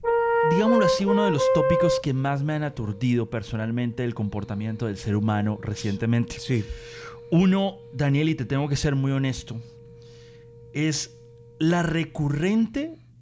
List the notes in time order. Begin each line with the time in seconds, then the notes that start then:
0.03 A#4
0.65 C5
1.06 A#4
1.37 C5
2.06 A#4